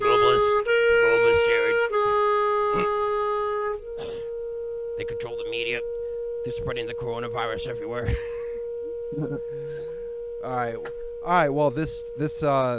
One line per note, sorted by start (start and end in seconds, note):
0.00 0.63 G#4
0.65 1.90 A#4
1.90 3.79 G#4
3.79 12.60 A#4